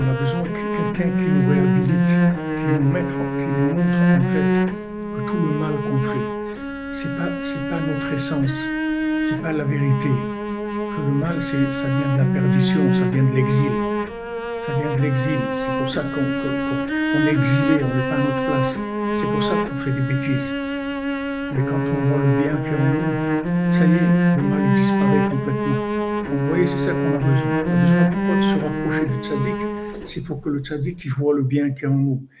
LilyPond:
\new Staff \with { instrumentName = "cello" } { \time 4/4 \tempo 4 = 64 ais8 gis8 fis4 f8 dis8 cis4 | f8 fis8 gis2 cis'4~ | cis'4 dis'4 gis2 | cis'4 fis4 gis4 ais4 |
c'4 cis'4 dis'8 cis'8 c'4 | gis4 cis'2 cis4 | dis4 f4 g4 gis4 | cis4 dis8 f8 g8 dis8 gis4 | }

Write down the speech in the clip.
On a besoin de quelqu'un qui nous réhabilite, qui nous montre en fait que tout le mal qu'on fait, c'est pas c'est pas notre essence, c'est pas la vérité. Que le mal, c'est ça vient de la perdition, ça vient de l'exil, ça vient de l'exil. C'est pour ça qu'on est exilé, on n'est pas à notre place. C'est pour ça qu'on fait des bêtises. Mais quand on voit le bien qui est en nous, ça y est, le mal disparaît complètement. Donc, vous voyez, c'est ça qu'on a besoin. On a besoin, pourquoi, de se rapprocher du tzaddik? C'est pour que le tzaddik, il voit le bien qui est en nous.